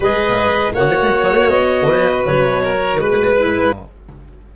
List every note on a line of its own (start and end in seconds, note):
0.00 0.73 G#3
0.00 0.75 G#4
0.00 0.72 B4
0.00 0.73 D#5
0.73 1.48 A#3
0.73 3.37 F#4
0.73 1.86 C#5
0.73 1.48 F#5
1.48 2.23 B3
1.48 2.23 D#5
1.87 2.62 B4
2.25 2.98 F#3
2.25 2.99 C#5
2.63 3.00 A#4
2.98 3.73 G#3
2.98 3.73 B4
3.38 3.73 E4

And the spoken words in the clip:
うん。まあ別にそれで俺あのよくねその